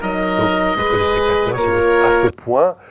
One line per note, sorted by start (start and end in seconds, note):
0.00 0.75 F#3
0.00 0.77 D#4
0.00 0.77 A#4
0.00 1.52 D#5
0.75 1.52 G#3
0.75 1.54 G#4
0.75 1.54 B4
1.52 2.30 A#3
1.52 2.30 F4
1.52 2.30 A#4
1.52 2.29 C#5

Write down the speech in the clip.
Donc, est-ce que le spectateur se laisse à ce point